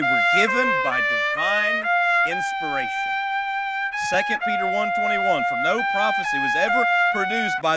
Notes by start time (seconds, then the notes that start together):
0.01 F5
0.47 C5
0.90 D5
1.36 D#5
1.83 F5
2.30 G5
3.92 G#5
4.41 F5
5.77 G5
6.24 G#5
6.68 F5
7.13 F#5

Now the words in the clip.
were given by divine inspiration. 2 Peter 1:21 For no prophecy was ever produced by